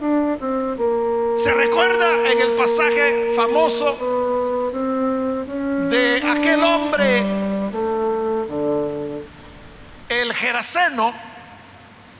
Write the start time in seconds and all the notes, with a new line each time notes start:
0.00 D4
0.40 C4
0.77 A#3
3.97 B3
4.71 C4
5.46 C#4
6.19 D4
6.96 G3
7.71 A3
8.47 D3